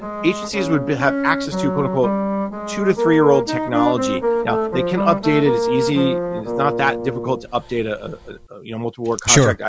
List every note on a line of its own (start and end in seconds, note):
0.00 0.50 G#3
0.52 0.98 C#3
0.98 1.47 C#4
1.51 2.00 F#3
2.01 2.50 G3
2.50 2.95 G#3
2.95 3.45 A#3
3.46 3.71 D#4
3.71 3.95 D4
3.95 4.20 C4
4.21 4.44 A#3
4.44 4.69 A3
4.71 4.95 F3
4.95 5.20 G3
5.22 5.44 A3
5.44 5.93 A#3
5.93 6.43 F3
6.43 7.42 A#2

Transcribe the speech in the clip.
agencies would have access to quote unquote two to three year old technology. Now they can update it. It's easy. It's not that difficult to update a, a, a you know multiple award contract sure.